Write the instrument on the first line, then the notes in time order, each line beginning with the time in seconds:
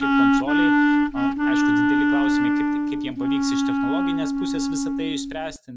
clarinet
0.00 C#4
0.44 D4
1.11 C#4
1.36 D4
3.13 C#4